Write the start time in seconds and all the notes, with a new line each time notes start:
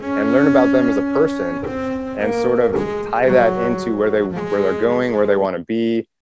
0.00 C#4
1.65 C4
2.19 A#3
2.76 G#3
3.28 F#3
4.36 G#3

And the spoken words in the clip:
and learn about them as a person and sort of tie that into where they where they're going, where they want to be,